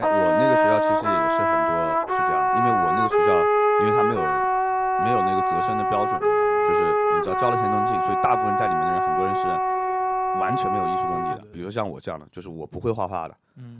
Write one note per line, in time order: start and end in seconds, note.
0.02 1.03 D#4
1.03 2.07 E4
2.08 3.10 F#4
3.10 4.14 G#4
4.15 6.21 F#4
6.21 7.24 G#4
7.25 11.37 F#4